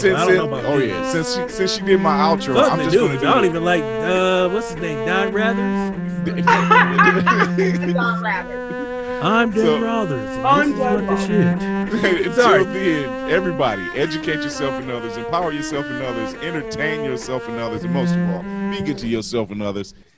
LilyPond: \new Staff \with { instrumentName = "cello" } { \time 4/4 \tempo 4 = 101 a4 d'8 c'8 b8 a8 g4 | c'4 ais4 a4 ais4 | a4 g4 f2~ | f2 b2 |
c'2 gis8 g8 f8 g8 | gis8 ais8 c'2 f'8 dis'8 | d'8 c'8 ais4 dis'8 d'8 c'8 ais8 | a4 ais4 f4 g4 | }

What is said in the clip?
Since I don't know about oh yeah, since she since she did my outro, Fuck I'm the just gonna do I don't the- even like uh, what's his name, Don Rathers. Don Rather. I'm Dan So- Rothers, and I'm this is Dan what the shit. Until then, everybody, educate yourself and others, empower yourself and others, entertain yourself and others, and most of all, be good to yourself and others.